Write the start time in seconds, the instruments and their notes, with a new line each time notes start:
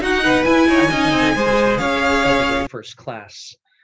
0.00 cello D#4, viola D#4, violin F#4 F#5
0.23 violin B4
0.44 viola E4, cello E4, violin G#5
0.67 cello D#4, violin C#5
0.90 cello C#4, viola D#4, violin D#5
1.12 cello C4
1.35 cello G#3, viola G#4, violin C5
1.77 cello C#4, violin C#5 F5